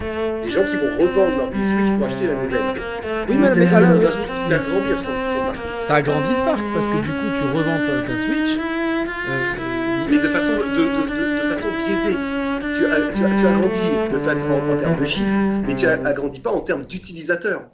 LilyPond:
\new Staff \with { instrumentName = "cello" } { \time 4/4 \tempo 4 = 119 a4 d'4 c'4 g4 | c4 c'8 ais8 a8 g8 f4 | ais8 c'8 cis'4 c'4 ais4 | c'4 gis4 cis'4 d'4 |
dis'4 e'4 f'4 e'4 | d'4 cis'4 d'4 e'4 | cis'4 d'4 g4 a4 | d4. e16 d16 g4 c4 | }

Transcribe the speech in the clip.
Des gens qui vont revendre leur vieille Switch pour acheter la nouvelle. Oui, mais, mais alors, dans un souci d'agrandir son, parc. Ça agrandit le parc parce que du coup, tu revends ta Switch, euh, mais de façon, de, de, de, façon biaisée. Tu, tu, tu agrandis de face, en, termes de chiffres, mais tu as agrandi pas en termes d'utilisateurs.